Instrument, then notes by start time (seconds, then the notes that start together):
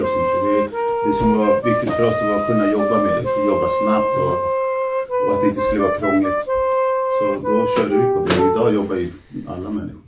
saxophone
0.00 C5
0.71 A#4
1.38 C5
1.61 D5
1.87 D#5
2.76 D5
3.23 C5
5.07 B4
5.55 C5
5.77 D5
6.00 E5
6.21 D5
6.46 C5
7.42 B4
7.85 G4
8.31 A4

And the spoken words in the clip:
oss inte. Vi, det som var viktigt för oss var att kunna jobba med det. Jobba snabbt och, och att det inte skulle vara krångligt. Så då körde vi på det. Idag jobbar ju alla människor